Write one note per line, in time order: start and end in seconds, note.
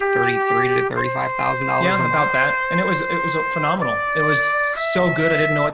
0.00 0.93 G4
0.96 3.80 C5
3.80 4.75 D5
4.76 5.70 E5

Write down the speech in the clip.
33 to thirty five thousand dollars. Yeah, about that. And it was it was phenomenal. It was so good. I didn't know what